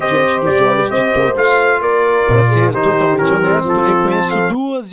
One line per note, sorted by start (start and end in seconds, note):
0.00 0.47 C4
0.00 1.35 G4
0.00 0.65 C5
0.00 0.43 D#5
0.45 0.90 G3
0.45 0.90 D5
0.67 0.89 B4
0.89 1.13 C4
0.89 1.80 C5
0.89 1.35 D#5
1.15 1.36 A#3
1.36 1.81 A3
1.36 2.73 F4
1.36 1.81 F5
1.81 2.26 A#3
1.81 2.48 A#4
1.81 2.72 D5
2.28 2.73 A#2
2.48 2.70 G#4
2.70 3.18 D#3
2.70 3.19 D#4
2.70 3.61 G4
2.70 3.18 C5
3.18 3.63 E3
3.18 3.41 C#4
3.18 3.63 A#4
3.41 4.54 C4
3.63 4.55 F3
3.63 4.29 F4
3.63 4.11 A4
4.11 4.30 A5
4.29 4.52 A4
4.29 4.53 F5